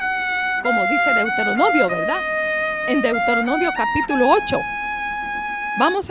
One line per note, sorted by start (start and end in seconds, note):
0.00 0.62 F#5
0.64 1.25 F5
1.25 1.56 F#5
1.57 1.88 F5
1.88 3.12 D#5
3.12 3.44 F5
3.46 3.75 F#5
3.75 4.06 A#5
4.09 5.96 G#5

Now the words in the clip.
Como dice Deuteronomio, ¿verdad? En Deuteronomio capítulo 8. Vamos